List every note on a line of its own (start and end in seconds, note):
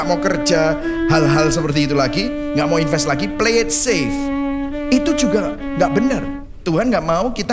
0.00 0.81 D4
0.81 1.67 E4
1.72 3.86 D4
3.86 4.71 C#4
4.71 5.57 D4
5.58 6.44 C#4